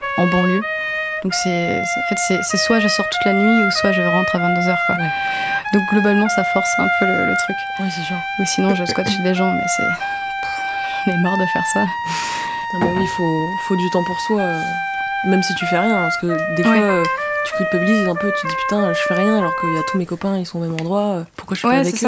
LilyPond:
\new Staff \with { instrumentName = "trumpet" } { \time 4/4 \tempo 4 = 96 cis''4 dis''4 f''2 | dis''4 f''4 dis''4 f''4 | g''4 gis''4 f''2 | g''2. f''4 |
g''2 a''4 ais''4~ | ais''2. g''4~ | g''4 f''4 dis''4 c''8 d''8 | dis''4 d''8 c''8 d''4 c''4 | }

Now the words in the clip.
en banlieue. Donc, c'est, en fait, c'est, soit je sors toute la nuit ou soit je rentre à 22h, quoi. Donc, globalement, ça force un peu le, truc. Ouais, c'est sûr. Ou sinon, je squatte chez des gens, mais c'est. On est marre de faire ça. Non, mais oui, il faut, faut du temps pour soi même si tu fais rien parce que des fois euh, tu culpabilises un peu tu te dis putain je fais rien alors qu'il y a tous mes copains ils sont au même endroit euh, pourquoi je suis pas avec eux